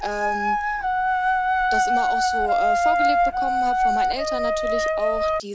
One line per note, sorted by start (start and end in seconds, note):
0.00 0.81 G#5
0.81 2.47 F#5
2.47 3.30 F5
3.31 4.14 F#5
4.16 5.40 D#5